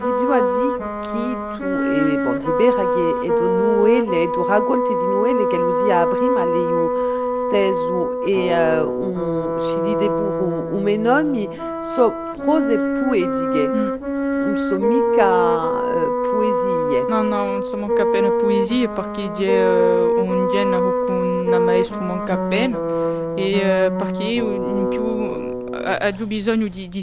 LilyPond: \new Staff \with { instrumentName = "bassoon" } { \time 4/4 \tempo 4 = 74 b4 gis4 cis'4 b4 | ais4 b2.~ | b2~ b16 b,4 e8.~ | e2~ e16 e'4 cis'8.~ |
cis'16 c'4 cis'4 ais4 b8.~ | b2 ais4 gis4 | ais4 b4. ais8 gis8 fis8 | e4 fis4 b,2 | }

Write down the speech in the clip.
di a di chi tu, e bon, di beraghe e do nuele, do ragolte di nuele che l'usia a iu stesu e uh, un menomi, so prose poedige. Mm. So mica uh, poesie. No, no, non so manca appena poesie perché c'è uh, un genere con un maestro manca appena e uh, perché in più ha giù bisogno di, di